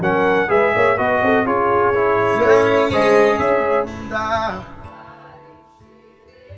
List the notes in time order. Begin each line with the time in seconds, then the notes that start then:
0.00 F#3 C#4 A#4 F#5
0.48 G#3 G#4 B4 E5
0.75 A#3 C#5
0.97 B3 F#4 B4 D#5
1.21 C4 A4
1.45 C#4 F4 G#4 C#5
1.94 E4
2.42 A3 C#5
2.89 G#3 G#4 C5 D#5
3.38 C#4 C#5 E5